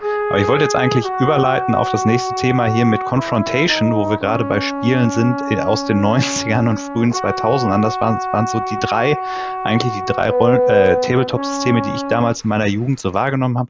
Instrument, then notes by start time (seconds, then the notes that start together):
trombone
0.00 G#4
1.03 F#4
3.15 E4
3.68 D#4
4.20 C#4
7.12 F#4
10.25 B3
11.31 C#4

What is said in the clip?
Aber ich wollte jetzt eigentlich überleiten auf das nächste Thema hier mit Confrontation, wo wir gerade bei Spielen sind äh, aus den 90ern und frühen 2000ern. Das waren, waren so die drei, eigentlich die drei äh, Tabletop-Systeme, die ich damals in meiner Jugend so wahrgenommen habe.